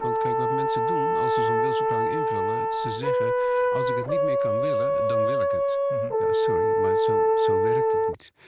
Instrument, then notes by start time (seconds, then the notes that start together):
horn
0.00 A4
3.02 B4
4.07 C#5
6.10 A4